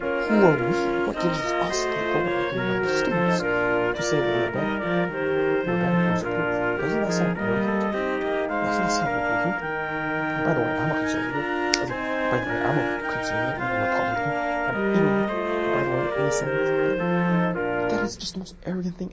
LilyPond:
<<
  \new Staff \with { instrumentName = "clarinet" } { \time 4/4 \tempo 4 = 106 ais'2 dis''2 | cis''4 c''4 ais'4 d''4 | dis''8 d''8 c''2 ais'4~ | ais'4 dis''2 f''4~ |
f''4 g''2~ g''8 gis''8 | ais''4 gis''2 g''4 | f''2 dis''2 | d''4 c''2 ais'4 | }
  \new Staff \with { instrumentName = "trumpet" } { \time 4/4 f'2 ais'4 c''4~ | c''8 ais'4 a'8 f'4 ais'4~ | ais'2 a'4 f'4 | g'8 gis'8 ais'8 a'8 g'4 c''4 |
ais'1~ | ais'4 c''4 ais'2 | c''4 ais'2 c''4~ | c''8 ais'4. a'4 f'4 | }
  \new Staff \with { instrumentName = "horn" } { \time 4/4 cis'8 dis'8 f'4 dis'8 f'8 fis'8 f'8~ | f'8 fis'4 f'16 dis'16 d'4 f'4 | dis'8 f'8 g'4 f'8 dis'8 d'4 | dis'4 ais4 dis'2 |
d'4 dis'2. | f'4 dis'4 f'4 dis'4 | c'4 d'4 g'4 f'4~ | f'8 g'16 gis'16 g'4 f'8 dis'8 d'4 | }
  \new Staff \with { instrumentName = "cello" } { \time 4/4 ais8 c'8 cis'4 c'8 ais8 a4 | ais8 fis8 dis8 f8 ais,4 ais8 a8 | g8 f8 dis4 f4 ais,4 | dis8 f8 g4 c'8 ais8 gis4 |
ais4 dis2 dis'4 | d'4 c'4 d'4 dis'4 | f'4 ais4 g4 a4 | ais4 dis4 f4 ais,4 | }
>>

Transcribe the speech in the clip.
Who are we? What gives us the authority, the United States, to say we are better? We're better, we're superior. Doesn't that sound arrogant? Doesn't that sound weird? And by the way, I'm a conservative. As a, by the way, I'm a conservative and a Republican. And even, by the way, me saying this, and that is just the most arrogant thing